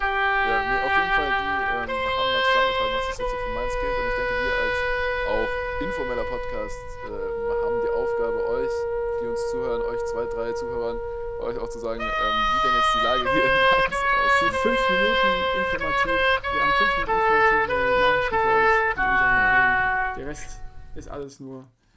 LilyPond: \new Staff \with { instrumentName = "oboe" } { \time 4/4 \tempo 4 = 95 g'2. c''4~ | c''4 b'2.~ | b'2.~ b'16 ais'8.~ | ais'1~ |
ais'2. dis''4~ | dis''4 c''4 cis''4 c''4~ | c''4 cis''8 c''8 cis''4 a'4 | b'4 a'4 fis'2 | }